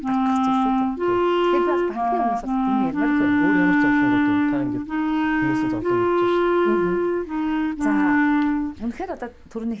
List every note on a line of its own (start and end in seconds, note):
0.00 0.97 C4
0.97 1.92 F4
1.92 2.41 A#3
2.43 2.92 C4
2.92 4.85 D4
4.86 5.81 D#4
5.81 7.25 F4
7.25 7.73 D#4
7.76 8.73 D4